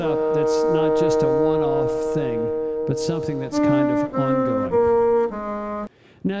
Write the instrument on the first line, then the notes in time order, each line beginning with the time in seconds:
bassoon
0.00 D#3
3.50 D4
4.12 C4
4.70 A#3
5.30 G#3